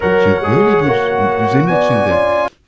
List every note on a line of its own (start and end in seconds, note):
0.00 0.40 F#3
0.00 0.40 A#4
0.00 1.67 C#5
0.00 1.67 F#5
0.40 0.82 G#3
0.40 0.84 G#4
0.85 1.68 A#3
0.85 2.10 F#4
1.67 2.08 B3
1.67 2.48 D5
1.67 2.48 G#5
2.08 2.48 C#4
2.08 2.48 F4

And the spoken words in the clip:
Şimdi böyle bir düzenin içinde